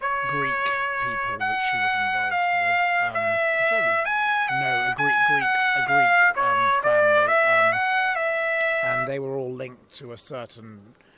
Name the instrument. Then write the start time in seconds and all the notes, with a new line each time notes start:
trumpet
0.01 C#5
1.39 F#5
2.31 F5
3.13 E5
4.05 G#5
4.48 F#5
4.97 G#5
5.41 F#5
5.87 F5
6.35 C#5
6.83 D5
7.27 E5
7.72 F#5
8.15 E5